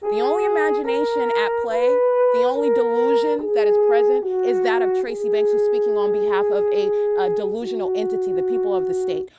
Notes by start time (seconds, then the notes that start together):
0.02 G#4
0.85 A#4
1.70 B4
2.54 A#4
3.39 G#4
4.21 F#4
5.07 G#4
7.62 F#4